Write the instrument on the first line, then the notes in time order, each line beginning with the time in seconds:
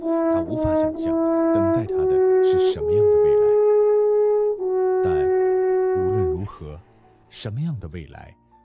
horn
0.00 E4
0.47 D#4
0.93 E4
1.85 F#4
2.76 G#4
4.58 F#4